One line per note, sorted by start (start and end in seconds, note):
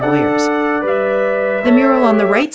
0.00 0.82 D4
0.00 0.81 A4
0.00 1.62 D5
0.00 0.83 F#5
0.81 1.63 G3
0.81 1.62 B4
0.81 2.43 E5
1.63 2.43 A3
1.63 2.02 A4
1.63 2.43 C#5
2.02 2.42 G4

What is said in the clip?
lawyers. The mural on the right